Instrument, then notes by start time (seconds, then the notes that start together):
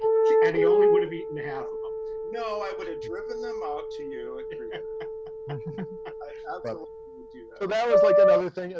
horn
0.00 A4
0.54 G#4
1.05 A4
7.89 D5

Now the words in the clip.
and he only would have eaten half of them. no, I would have driven them out to you. I absolutely would do that. so that was like another thing.